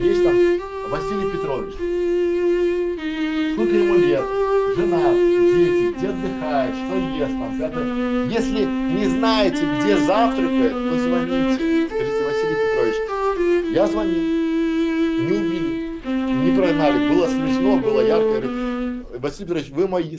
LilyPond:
\new Staff \with { instrumentName = "viola" } { \time 4/4 \tempo 4 = 101 f'4 g'2 f'4~ | f'4 dis'4 f'4 g'4 | f'2 c'2~ | c'4 b4 c'2 |
d'4 c'4 b4 c'8 e'8 | a'2 g'8 f'8 e'4~ | e'2. c'4 | d'4 c'4 a4 b4 | }